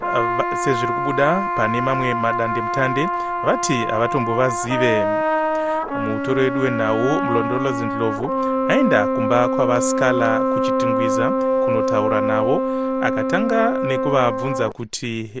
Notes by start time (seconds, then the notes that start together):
0.01 F4
4.68 D#4
5.87 C#4
8.24 C4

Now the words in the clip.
sezviri kubuda pane mamwe madandemutande vati havatombovazive. Mutoro wedu wenhau mulondolozi ndlovu aenda kumba kwavascala kuchitingwiza kunotaura navo akatanga nekuvabvunza kuti